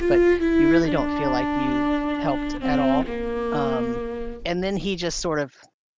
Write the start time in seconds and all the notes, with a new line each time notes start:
0.00 F4
0.40 E4
0.85 D4
2.60 C4
3.07 A#3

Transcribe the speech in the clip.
But you really don't feel like you helped at all. Um, and then he just sort of